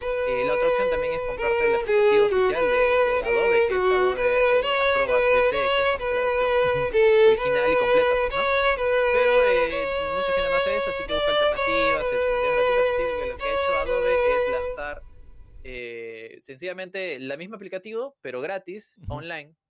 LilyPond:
\new Staff \with { instrumentName = "violin" } { \time 4/4 \tempo 4 = 130 b'2. ais'4 | gis'4 fis'8 b'4. ais'4 | fis'4 b'4 cis''4 b'4 | cis''4 b'2 a'4 |
b'2 cis''4 b'4~ | b'4 cis''2. | d''4 cis''4 b'2~ | b'4 cis''4 b'2 | }